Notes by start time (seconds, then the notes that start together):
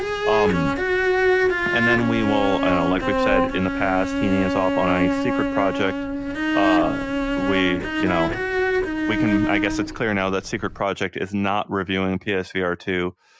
0.00 G#4
0.52 C#4
0.77 F#4
1.50 F4
2.00 C#4
3.00 C4
3.49 C#4
6.34 D#4
6.80 C#4
7.83 D#4
8.06 E4
8.33 F#4
8.84 D#4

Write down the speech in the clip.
Um, and then we will, you know, like we've said in the past, Heaney is off on a secret project. Uh, we, you know, we can, I guess it's clear now that Secret Project is not reviewing PSVR 2.